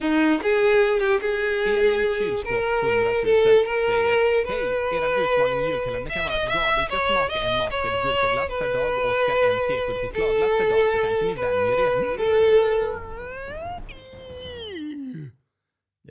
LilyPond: \new Staff \with { instrumentName = "violin" } { \time 4/4 \tempo 4 = 148 dis'4 gis'4. g'8 gis'4~ | gis'2 ais'2 | a'4 ais'2 b'4~ | b'2. e''8 dis''8 |
e''4 cis''4 dis''4 cis''4~ | cis''4 b'2.~ | b'4 a'2. | b'2 a'2 | }